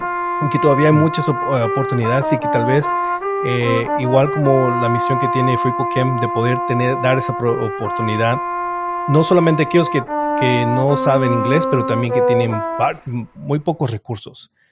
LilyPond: \new Staff \with { instrumentName = "trombone" } { \time 4/4 \tempo 4 = 149 f'1 | g'4 f'8 dis'8 d'4 f'4 | g'4 c'8 d'8 dis'8 g'8 f'4~ | f'1~ |
f'2~ f'8 g'4 f'8~ | f'1~ | f'4 d'2 c'4~ | c'2 b4 e'4 | }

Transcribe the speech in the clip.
y que todavía hay muchas oportunidades y que tal vez eh, igual como la misión que tiene FreeCodeCamp de poder tener, dar esa oportunidad, no solamente aquellos que, que, no saben inglés, pero también que tienen muy pocos recursos,